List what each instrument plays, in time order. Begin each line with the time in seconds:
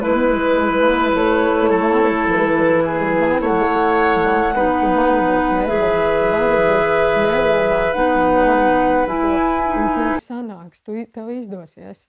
0.00 bassoon G#3, clarinet E4, flute B4, oboe B4
1.14 bassoon A3, flute C#5
1.70 oboe A4
2.27 bassoon E3, flute B4
2.84 oboe G#4
3.39 bassoon A3, oboe C#5, flute F#5
4.52 bassoon B3, clarinet D#4, oboe B4
5.66 bassoon E3, clarinet G#4, flute E5
7.93 bassoon B3, clarinet D#4, flute F#5
9.06 bassoon E4, clarinet E4, flute G#5
9.66 clarinet D#4